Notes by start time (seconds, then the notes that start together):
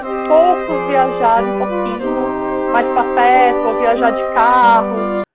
0.00 C4 G4 C5 D#5
0.65 F3 G#4 D5
1.32 G3 G4 B4
1.65 F4
1.98 C3 D#4 G4 C5
2.65 C4
3.30 B3 D4 D5
3.92 C4 D#5
4.57 G3 B3 D5
4.94 F4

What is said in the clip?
poucos viajar um pouquinho mais para perto, ou viajar de carro,